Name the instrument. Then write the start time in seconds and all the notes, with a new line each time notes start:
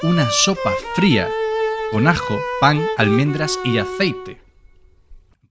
violin
0.00 D5
0.54 C5
0.83 A#4
1.10 A4
2.16 B4
2.74 A4
2.98 G4
3.26 F#4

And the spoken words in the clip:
una sopa fría con ajo, pan, almendras y aceite. Un